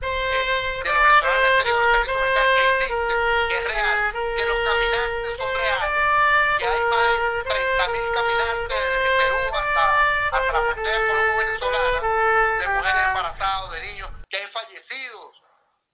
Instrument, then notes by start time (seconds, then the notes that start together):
oboe
0.02 C5
0.86 D5
1.23 C5
1.64 A#4
2.07 C5
2.89 A#4
3.73 G#4
4.13 A#4
5.38 C5
5.80 D5
6.61 A#4
7.45 C5
7.86 A#4
8.70 C5
9.52 D5
10.32 C5
10.53 A#4
10.76 A4
11.61 B4
12.01 A4
12.64 G4
12.83 F#4